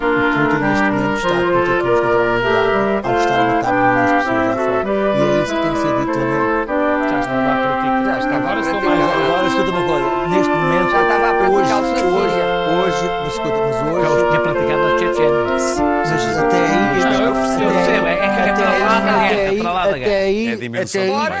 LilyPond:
<<
  \new Staff \with { instrumentName = "flute" } { \time 4/4 \tempo 4 = 99 ais'2 c''4 d''4 | e''4 f''4 g''8 f''8 e''4 | d''4 e''8 d''8 c''4 d''8 e''16 f''16 | e''8 c''8 g''2. |
a''2 g''4. f''8~ | f''2 e''4 d''4 | c''4 d''8 e''8 f''2 | e''4 d''2 e''4 | }
  \new Staff \with { instrumentName = "oboe" } { \time 4/4 f'4 g'8 ais'4 a'8 ais'4~ | ais'4 c''4 g'4. a'8 | b'2 a'4 g'4~ | g'2 c''2~ |
c''4 d''2 c''4~ | c''2. ais'4 | c''4 ais'4 a'4 g'4~ | g'4 a'4 g'2 | }
  \new Staff \with { instrumentName = "clarinet" } { \time 4/4 d'2 f'2 | g'4 f'8 e'8 d'4 e'8 fis'8 | g'8 f'8 e'2 d'4 | c'4. d'8 e'8 f'8 g'8 e'8 |
f'2. e'4 | a'2. f'4~ | f'2. d'4 | c'2 b4 g4 | }
  \new Staff \with { instrumentName = "bassoon" } { \time 4/4 ais8 a8 g4 f4 ais4 | a8 g8 a4 b4 c'4 | g4 gis4 a4 b4 | c'2~ c'8 d'8 e'8 c'8 |
f'8 e'8 d'8 c'8 ais4 c'4 | f2 a4 ais4 | a4 ais8 c'8 d'8 a8 ais8 g8 | c'8 c8 f4 g4 c4 | }
>>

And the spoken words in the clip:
O Putin, neste momento, está a cometer crimes contra a humanidade ao estar a matar milhões de pessoas à fome. E é isso que tem que ser dito, lamento. Já estava a praticar. Já estava Agora a estou mais. praticar. Agora, agora escuta uma coisa. Neste momento. Já estava a hoje, praticá-los na hoje, Síria. Hoje, mas escuta, mas hoje. Já os tinha praticado na Chechênia. Sim, mas mas até o- aí. o Não, eu até percebo, aí- percebo, é é até para lá aí- da até guerra, aí- para lá da Até guerra. aí, É dimensão até aí.